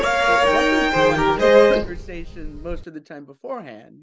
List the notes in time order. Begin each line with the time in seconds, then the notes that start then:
0.00 A#3 A#4 C#5 F5
0.46 D#4 G5
0.91 D#3 G#4 C5
1.16 G4 A#4
1.36 G#3 G#4 C5 D#5